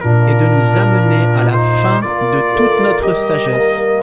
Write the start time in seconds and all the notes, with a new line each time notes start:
0.00 A#2 D4 F4 A#4
1.51 D#4 C5
2.01 A#3 F4 A#4 D5
2.53 A3
3.00 G3 G4 D#5
3.55 A#3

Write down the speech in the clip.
est de nous amener à la fin de toute notre sagesse